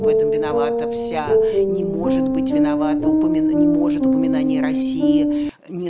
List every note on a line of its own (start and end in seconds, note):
0.00 0.50 A3
0.50 1.25 A#3
1.27 1.52 A3
1.52 2.02 G3
2.02 2.50 C4
2.50 3.00 D4
3.02 3.52 D#4
3.52 4.00 D4
4.00 5.00 C4
5.00 5.49 D4